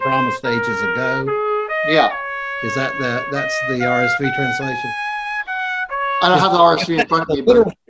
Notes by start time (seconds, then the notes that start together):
0.00 C5
0.44 A#4
1.26 G#4
1.68 D#5
2.10 C#5
3.35 D#5
3.79 F5
4.22 F#5
4.61 G#5
5.46 F#5
5.89 C#5